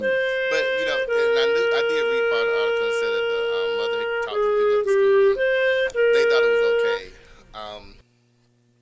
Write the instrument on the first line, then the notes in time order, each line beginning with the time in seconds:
clarinet
0.00 C5
1.07 A#4
4.31 G#4
4.85 G4
5.35 C5
5.93 A#4